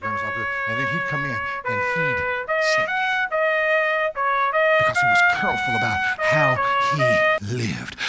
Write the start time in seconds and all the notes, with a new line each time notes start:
0.01 C#5
1.64 B4
2.47 D#5
2.87 F#5
3.31 D#5
4.15 C#5
4.52 D#5
4.94 F5
5.35 F#5
6.18 D#5
6.55 C#5
6.98 D#5